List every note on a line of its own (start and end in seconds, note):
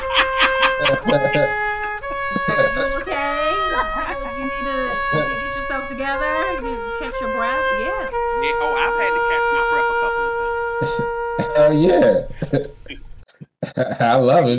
0.00 1.02 C5
1.03 2.02 G#4
2.02 3.03 C#5
3.06 4.07 D#5
4.10 6.12 C#5
6.12 6.61 C5
6.61 7.12 A#4
7.12 8.11 C5
8.11 12.18 A#4